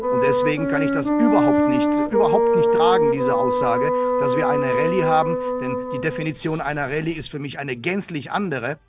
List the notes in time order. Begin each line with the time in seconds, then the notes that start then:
0.00 B3
0.55 C#4
1.03 D4
2.11 A#3
3.15 B3